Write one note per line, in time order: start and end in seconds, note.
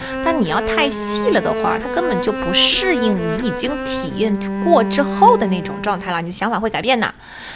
0.00 0.44 C4
0.47 0.91 A3
0.91 1.36 G#3
1.38 1.81 A3
1.81 2.26 B3
2.26 2.71 C4
2.74 3.17 B3
3.17 3.40 A3
3.41 3.63 B3
3.66 4.09 C4
4.09 6.12 G3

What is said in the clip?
但你要太细了的话，它根本就不适应你已经体验过之后的那种状态了，你的想法会改变的。